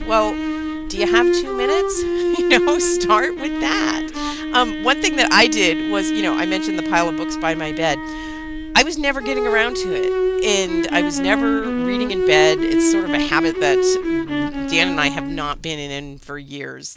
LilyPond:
\new Staff \with { instrumentName = "viola" } { \time 4/4 \tempo 4 = 124 dis'2 f'4 g'4 | f'2. dis'4~ | dis'8 d'8 dis'2.~ | dis'1~ |
dis'2. gis'4 | fis'2 e'8 d'8 cis'4 | b4 fis'4 e'4 d'8 e'8 | fis'4 e'8 d'8 cis'2 | }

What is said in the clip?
Well, do you have two minutes? you know, start with that. Um, one thing that I did was, you know, I mentioned the pile of books by my bed. I was never getting around to it and I was never reading in bed. It's sort of a habit that Dan and I have not been in for years.